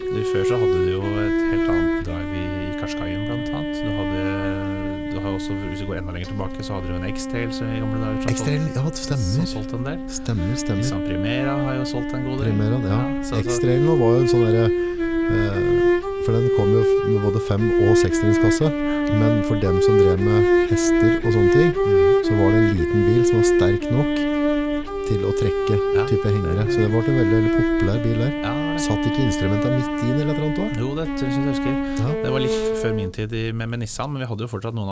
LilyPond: \new Staff \with { instrumentName = "viola" } { \time 4/4 \tempo 4 = 58 fis'4 e'4 d'2~ | d'2 c'2~ | c'2 d'2 | cis'4 f'4. e'8 f'8 g'8~ |
g'4 f'8 e'8 d'4 g'8 f'8 | e'8 f'8 g'8 e'8 f'4 d'4 | g'4.~ g'16 f'16 e'4 d'4~ | d'2 cis'4 a4 | }